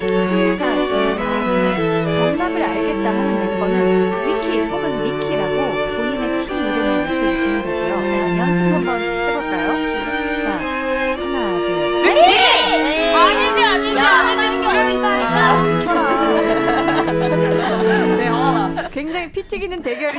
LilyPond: <<
  \new Staff \with { instrumentName = "violin" } { \time 4/4 \tempo 4 = 102 cis''4 d''4 e''4. d''8 | cis''1 | d''2. g''4~ | g''4 a''2 f''4 |
g''2 gis''4 ais''4~ | ais''4 fis''4 gis''4 e''4~ | e''4 dis''4 e''4 cis''8 d''8 | e''4 b'4 a'2 | }
  \new Staff \with { instrumentName = "violin" } { \time 4/4 a'8 gis'8 fis'4 b'4 a'8 gis'8 | a'1~ | a'2. d''4 | c''2. ais'4~ |
ais'2 c''4 d''4~ | d''4 ais'4 gis'2 | fis'2 gis'4 e'4~ | e'2~ e'8 dis'8 e'4 | }
  \new Staff \with { instrumentName = "viola" } { \time 4/4 fis'8 e'8 d'8 cis'8 b4 e'4~ | e'2 fis'4 g'8 e'8 | fis'2~ fis'8 e'8 d'4 | e'4 f'2. |
dis'2. f'4~ | f'4 dis'2 cis'4~ | cis'4 b2 a4~ | a4 gis4 a8 b8 cis'4 | }
  \new Staff \with { instrumentName = "cello" } { \time 4/4 fis4 b8 a8 gis8 fis8 e4 | a4 g4 fis4 a4 | d2 d'8 c'8 b4 | c'8 ais8 a8 g8 f4 ais4 |
dis'4 d'4 c'4 ais4~ | ais4 dis'4 c'4 cis'4 | ais4 b4 e4 a4 | cis8 d8 e4 fis4 e4 | }
>>